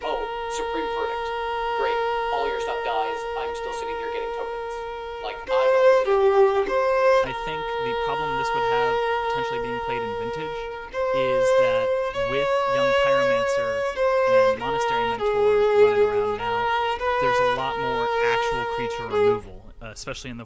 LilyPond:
\new Staff \with { instrumentName = "violin" } { \time 4/4 \tempo 4 = 99 ais'1~ | ais'1~ | ais'4 c''4 g'4 c''4 | ais'1~ |
ais'2 c''2 | cis''2. c''4 | ais'4 gis'2 ais'4 | b'4 ais'2~ ais'8 gis'8 | }